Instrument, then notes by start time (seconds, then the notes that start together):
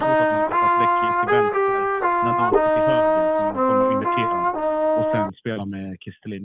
trombone
0.00 D#4
0.51 F4
1.27 G#4
1.52 G4
2.02 F4
2.54 D#4
3.54 C4
4.04 F4
4.54 D#4